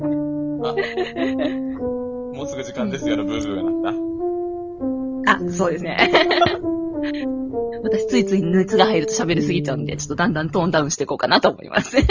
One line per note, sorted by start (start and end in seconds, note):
0.00 0.59 D4
0.59 1.16 A#3
1.16 1.76 C4
1.79 2.38 B3
2.38 2.98 C#4
3.01 3.59 D4
3.59 4.19 E4
4.19 4.79 F4
4.80 5.38 C4
5.38 5.98 F3
5.99 6.59 F4
6.62 6.92 E4
6.93 7.20 D4
7.20 7.50 C4
7.52 7.82 A#3
7.83 8.09 A3
8.09 8.69 G3
8.69 9.29 A3
9.32 9.92 D3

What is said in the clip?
あ、もうすぐ時間ですよのブーブーが鳴った。あ、そうですね。私ついつい熱が入ると喋りすぎちゃうんで、ちょっとだんだんトーンダウンしていこうかなと思います。